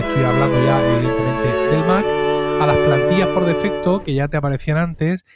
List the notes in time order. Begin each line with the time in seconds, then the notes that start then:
0.00 G#3 E4 B4 E5
0.50 D5
1.00 A3 A4 C#5
1.48 F#4
1.76 G4
1.99 D3 F#4 D5